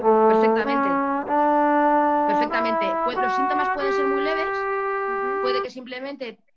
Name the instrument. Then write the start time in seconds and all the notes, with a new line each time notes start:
trombone
0.00 A3
0.63 C#4
1.27 D4
2.49 E4
3.15 F#4
3.79 G4